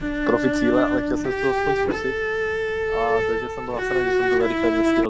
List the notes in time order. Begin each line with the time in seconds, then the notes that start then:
0.00 D4
1.24 G4
1.91 A4
3.78 F#4
4.41 E4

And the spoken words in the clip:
profi cíle, ale chtěl jsem to aspoň zkusit. A takže jsem byl na straně, že jsem tu Verified nestihl